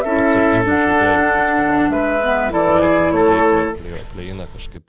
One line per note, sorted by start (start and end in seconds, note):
0.00 0.65 C#4
0.00 0.64 E4
0.00 1.89 A4
0.00 0.62 E5
0.64 2.18 D4
0.64 1.89 D4
0.64 1.90 F#5
1.89 2.51 G#3
1.89 2.52 B4
1.89 2.52 E5
2.22 2.50 B3
2.50 3.11 E3
2.50 3.74 E4
2.50 2.81 A4
2.50 3.11 D5
2.81 3.11 G#4
3.11 3.73 A3
3.11 3.77 A4
3.11 3.73 C#5